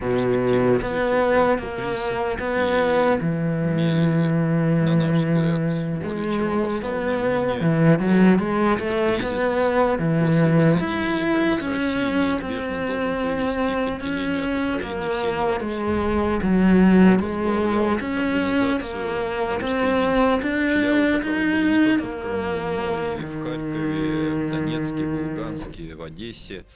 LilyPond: \new Staff \with { instrumentName = "cello" } { \time 4/4 \tempo 4 = 75 b,4 b4 ais4 b4 | e2.~ e8 gis8~ | gis8 b4 e8 fis8 gis8 a8 b8~ | b8 e4 e'4 cis'4 c'8~ |
c'4. cis'4 ais4 gis8~ | gis8 fis4 gis4 cis'4 ais8~ | ais8 c'4 d'4 dis'4 ais8~ | ais4 dis2. | }